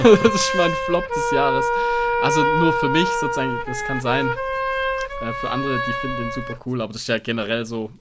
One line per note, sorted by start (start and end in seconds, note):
0.00 1.09 C5
1.09 3.65 A#4
3.65 4.02 G#4
4.04 4.35 A#4
4.35 5.08 C5
5.08 6.55 C#5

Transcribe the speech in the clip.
das ist mein Flop des Jahres. Also nur für mich sozusagen, das kann sein. Äh, für andere, die finden den super cool, aber das ist ja generell so.